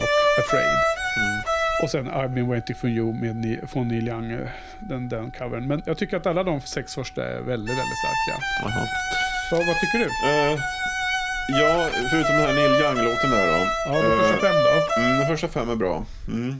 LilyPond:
\new Staff \with { instrumentName = "violin" } { \time 4/4 \tempo 4 = 125 d''4 e''4 fis''4 e''4 | fis''1~ | fis''1~ | fis''1 |
a''4. g''8 fis''2 | gis''4 a''4 fis''2 | e''8 fis''16 g''16 fis''8 e''8 d''4 e''4~ | e''4 cis''4 d''4 e''4 | }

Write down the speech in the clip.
och Afraid. Och sen I've been waiting for you med, från Neil Young, eh, den, den covern. Men jag tycker att alla de sex första är väldigt, väldigt starka. Jaha. Så, vad tycker du? Eh, ja, förutom den här Neil Young-låten där då. Ja, de första Eh, fem då? Mm, de första fem är bra. Mm,